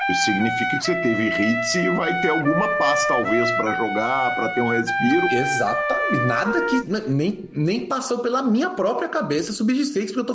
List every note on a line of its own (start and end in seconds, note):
0.00 0.40 G5
0.40 0.80 F#5
0.83 2.02 E5
2.02 2.42 F#5
2.44 3.24 D5
3.24 3.64 E5
3.65 4.86 F#5
4.86 5.65 G5
5.65 6.45 D5
6.45 6.85 A#4